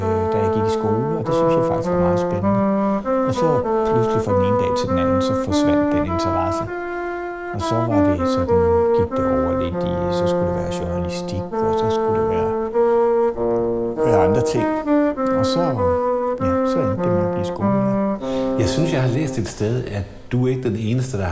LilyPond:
\new Staff \with { instrumentName = "bassoon" } { \time 4/4 \tempo 4 = 99 a2 e4 f4 | g4 c'8 b8 a4 b4 | c'4 d'4 e'4 f'4~ | f'8 e'8 d'8 c'8 ais4 c'4 |
f2. a4~ | a4 ais4 ais,4 dis4 | dis'8 d'8 c'4 b4 c'4 | f4 g4 c2 | }